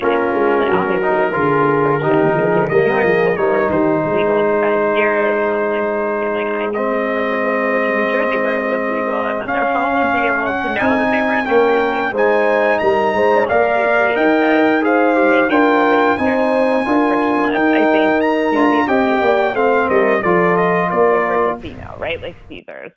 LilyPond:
<<
  \new Staff \with { instrumentName = "trumpet" } { \time 4/4 \tempo 4 = 89 ais'1 | dis''4 cis''8 c''2~ c''8~ | c''2 dis''2~ | dis''2 f''4. fis''8 |
gis''4 g''4 gis''4 ais''4 | f''4 g''4 f''4 g''4 | gis''2 g''4 ais''4 | g''4 f''8 dis''8 d''8 dis''8 d''4 | }
  \new Staff \with { instrumentName = "horn" } { \time 4/4 f'4 fis'4 gis'4 g'8 gis'8 | ais'8 gis'8 ais'8 g'8 gis'2~ | gis'1~ | gis'1~ |
gis'4 ais'4 c''4 ais'8 c''8 | d''4 dis''4 c''4 ais'4 | c''4 ais'2. | dis''8 d''8 c''8 ais'8 a'4 ais'4 | }
  \new Staff \with { instrumentName = "trombone" } { \time 4/4 cis'4. dis'8 f'4 dis'4 | ais4 dis'2.~ | dis'2 c'2~ | c'2 cis'2 |
dis'4 cis'4 dis'2 | ais'2 gis'8 g'8 f'4 | dis'4 f'4 dis'4. f'8 | g'4 c'4 f'2 | }
  \new Staff \with { instrumentName = "tuba" } { \time 4/4 ais8 gis8 fis4 d4 dis8 f8 | g8 f8 g8 dis8 gis2~ | gis1~ | gis2 cis'2 |
c'4 ais4 gis4 g8 gis8 | ais4 dis'2 d'4 | c'4 d'4 dis'4. d'8 | c'8 ais8 a8 g8 f4 ais4 | }
>>